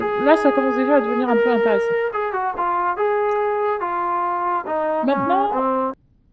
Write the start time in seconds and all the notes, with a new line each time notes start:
0.00 G#4
1.26 A#4
2.13 G#4
2.32 F#4
2.57 F4
2.96 G#4
3.80 F4
4.66 D#4
5.07 C#4
5.52 C4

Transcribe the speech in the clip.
là, ça commence déjà à devenir un peu intéressant. Maintenant,